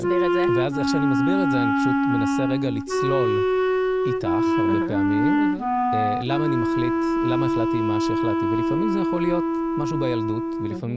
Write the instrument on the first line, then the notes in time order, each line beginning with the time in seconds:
clarinet
0.00 F4
0.67 C#4
2.87 F#4
4.21 E4
4.89 D4
5.56 B3
6.25 E4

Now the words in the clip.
מסביר את זה? ואז איך שאני מסביר את זה, אני פשוט מנסה רגע לצלול איתך הרבה. פעמים. אה, למה אני מחליט, למה החלטתי מה שהחלטתי, ולפעמים זה יכול להיות משהו בילדות, ולפעמים מהמם.